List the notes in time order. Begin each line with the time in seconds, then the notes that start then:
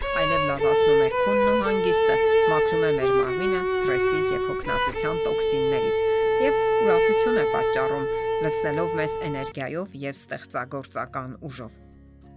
0.01 C#5
0.59 A4
1.11 B4
1.64 A4
3.00 G4
3.26 F#4
4.65 B4
4.94 A4